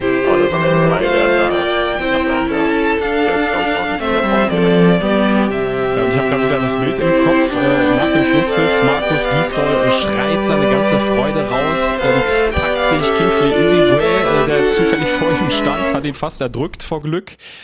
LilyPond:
<<
  \new Staff \with { instrumentName = "violin" } { \time 4/4 \tempo 4 = 120 c''2 f''4 g''4~ | g''4 a''4 f''2 | e''4 d''2 e''4~ | e''2 c''4 g''4~ |
g''4 f''4 g''8 f''8 dis''4 | d''2. e''4 | f''4 g''8 f''8 e''4 d''4 | e''4 fis''2 e''4 | }
  \new Staff \with { instrumentName = "violin" } { \time 4/4 g'4 c''8. ais'16 c''4 d''4 | c''8 ais'8 a'2. | c''4 a'4 g'2~ | g'2.~ g'8. d''16~ |
d''8 c''8 d''2 c''4 | b'2. c''4~ | c''4 d''4 a'4. d''8 | cis''8 b'8 a'4 b'4. cis''8 | }
  \new Staff \with { instrumentName = "viola" } { \time 4/4 e'8 f'8 g'4 f'2 | e'2 d'2 | c'2 b4 c'4~ | c'2 e'4 d'4 |
e'4 a'4 g'2~ | g'1 | a'4 g'2 f'4 | a'8 g'8 fis'8 e'8 d'4. cis'8 | }
  \new Staff \with { instrumentName = "cello" } { \time 4/4 c8 d8 e4 a4 ais4 | c'4 cis'4 d'2 | a8 g8 f4 g4 c4~ | c2 c'4 b4 |
c'2 b4 c'4 | g2. c'4 | b8 a8 b4 cis'4 d'4 | a4 d'8 cis'8 b4 gis8 ais8 | }
>>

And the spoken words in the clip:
Aber dass am Ende drei werden, da, wie gesagt, da haben wir selbst, glaube ich, auch nicht in der Form mit gerechnet. Ja, und ich habe gerade wieder das Bild im Kopf äh, nach dem Schlusspfiff. Markus Gisdol äh, schreit seine ganze Freude raus, ähm, packt sich Kingsley Easybue, äh, der zufällig vor ihm stand, hat ihn fast erdrückt vor Glück.